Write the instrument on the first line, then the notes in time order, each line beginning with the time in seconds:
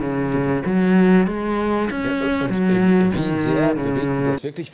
cello
0.00 C#3
0.65 F#3
1.26 G#3
1.90 C#4
2.49 F#3
3.15 D#3
3.76 C#3